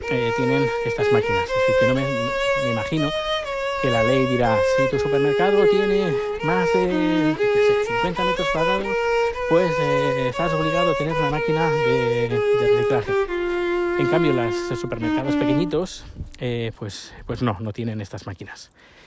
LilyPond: \new Staff \with { instrumentName = "violin" } { \time 4/4 \tempo 4 = 122 ais'2 gis'8 ais'8 c''4 | cis''2 dis''4 cis''4~ | cis''4 c''4 gis'2~ | gis'4 ais'4 dis'4 gis'4 |
ais'8 b'8 cis''8 b'8 ais'4 b'4~ | b'4 cis''4. b'8 ais'4~ | ais'4 gis'4. g'8 f'4~ | f'2~ f'8 dis'8 d'4 | }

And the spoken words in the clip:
tienen estas máquinas, es decir, que no me, me imagino que la ley dirá, si tu supermercado tiene más de, qué sé, 50 metros cuadrados, pues eh, estás obligado a tener una máquina de, reciclaje. En cambio, los supermercados pequeñitos, eh, pues, pues no, no tienen estas máquinas.